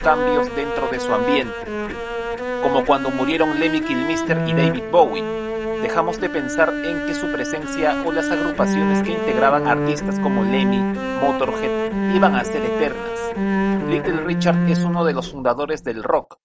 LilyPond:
\new Staff \with { instrumentName = "cello" } { \time 4/4 \tempo 4 = 126 b4 ais4 b4 ais8 gis8 | ais4 b4 cis'4 dis'4 | e'4 e4 a2~ | a4 d'2. |
cis'4 d'4 g4 a4 | d4 g2 c'4 | a4 g4 a4 ais4 | g4 d8 dis8 f2 | }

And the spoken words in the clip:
cambios dentro de su ambiente. Como cuando murieron Lemmy Kilmister y David Bowie. Dejamos de pensar en que su presencia o las agrupaciones que integraban artistas como Lemmy, Motorhead, iban a ser eternas. Little Richard es uno de los fundadores del rock,